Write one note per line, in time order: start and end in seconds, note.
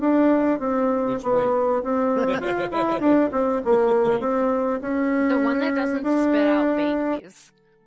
0.00 0.59 D4
0.59 1.19 C4
1.22 1.82 B3
1.83 2.39 C4
2.39 2.69 F4
2.71 3.00 E4
3.00 3.30 D4
3.32 3.62 C4
3.64 4.20 A#3
4.20 4.80 C4
4.81 6.01 C#4
6.02 7.20 D4